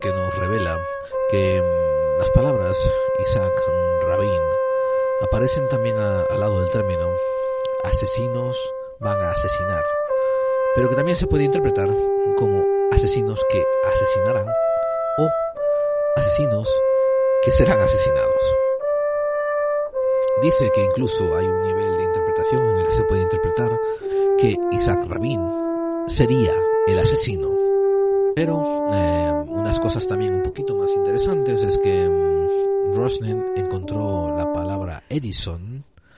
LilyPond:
\new Staff \with { instrumentName = "horn" } { \time 4/4 \tempo 4 = 55 cis''4 c''2.~ | c''1~ | c''16 d''4 c''4 g'4.~ g'16~ | g'16 c''4 e''4 d''4 c''8.~ |
c''4~ c''16 d''4 c''4 a'8.~ | a'2 g'8 f'8 e'4 | a'4 g'4 d'4 e'8 fis'8 | g'2~ g'8 fis'8 d'4 | }